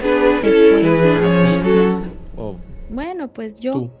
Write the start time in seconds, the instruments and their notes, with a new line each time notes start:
0.00 cello B3, viola D4, violin G#4 B4
0.42 cello C#4, viola E4, violin A4
0.81 cello E3, violin G#4 B4
1.03 viola D4
1.20 cello F3, viola C#4, violin C#5
1.61 cello F#3, violin F#4 A4